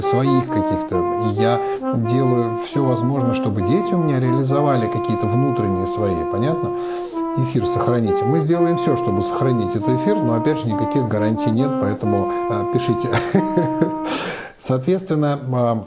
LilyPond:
\new Staff \with { instrumentName = "saxophone" } { \time 4/4 \tempo 4 = 135 g'8 f'8 dis'4 f'4 g'4 | c'8 f'4. e'4 c'4 | f'4. e'8 f'2~ | f'1 |
e'4 f'4 g'4 f'4~ | f'2 dis'2 | d'4 dis'8 d'8 c'4 f'4~ | f'2 dis'2 | }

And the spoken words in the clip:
своих каких-то. И я делаю все возможное, чтобы дети у меня реализовали какие-то внутренние свои. Понятно? эфир сохраните. Мы сделаем все, чтобы сохранить этот эфир, но опять же никаких гарантий нет, поэтому э, пишите. Соответственно,